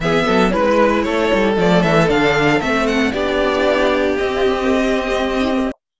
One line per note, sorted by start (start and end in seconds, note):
0.00 0.23 E3
0.00 0.51 B3
0.00 0.25 G#4
0.00 0.52 E5
0.25 0.54 F#3
0.25 0.51 A4
0.51 1.05 G#3
0.51 1.55 E4
0.51 1.02 B4
0.51 1.04 B4
1.02 1.31 A3
1.02 3.12 A4
1.02 1.54 C#5
1.33 1.57 G3
1.57 1.83 F3
1.57 2.08 A3
1.57 1.82 D5
1.82 2.09 E3
1.82 2.08 E5
2.08 2.60 D3
2.08 2.60 D4
2.08 2.60 F5
2.60 3.12 A3
2.60 3.12 C4
2.60 2.86 E5
2.86 3.12 F#5
3.12 4.17 B3
3.12 4.19 D4
3.12 5.72 G4
3.12 4.16 D5
4.17 5.72 C4
4.17 5.72 D#5